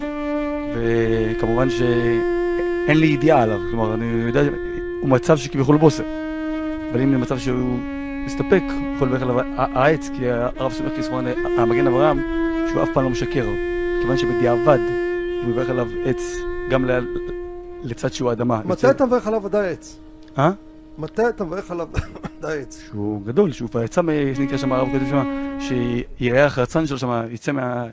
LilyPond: \new Staff \with { instrumentName = "viola" } { \time 4/4 \tempo 4 = 74 d'4 f'2.~ | f'2. dis'4~ | dis'4 cis'2.~ | cis'4 dis'4 f'4 e'4 |
f'1~ | f'2 dis'2~ | dis'1~ | dis'2 cis'2 | }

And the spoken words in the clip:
וכמובן שאין לי ידיעה עליו, כלומר, אני יודע, הוא מצב שכביכול בוסר, אבל אם זה מצב שהוא מסתפק, יכול לברך עליו העץ, כי הרב סומך כסרון המגן אברהם, שהוא אף פעם לא משקר, כיוון שבדיעבד, אם הוא יברך עליו עץ, גם ל- לצד שהוא האדמה, מתי אתה מברך עליו ודאי עץ? אה? מתי אתה מברך עליו ודאי עץ? שהוא גדול, שהוא כבר יצא, נקרא שם, הרב כותב שם, שירח הרצן שלו שם, יצא מה...